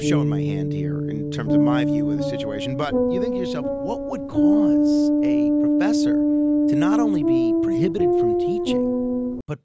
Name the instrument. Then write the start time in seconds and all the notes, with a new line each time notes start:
tuba
0.00 D3
1.47 D4
2.15 C#4
2.91 B3
3.60 C#4
4.33 D4
7.21 E4
7.98 F4
8.65 B3